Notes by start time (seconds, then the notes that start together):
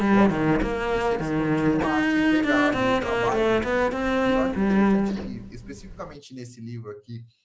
0.00 G3
0.29 D#3
0.61 A#3
1.19 D#3
1.84 D#4
2.44 D4
2.73 C4
3.02 A#3
3.32 A3
3.63 B3
3.91 C4
4.55 G3